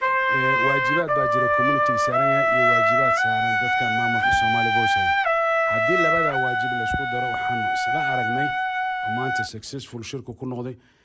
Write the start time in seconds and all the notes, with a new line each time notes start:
0.01 C5
1.07 D5
2.11 E5
3.17 F#5
4.22 G5
5.25 E5
6.32 F#5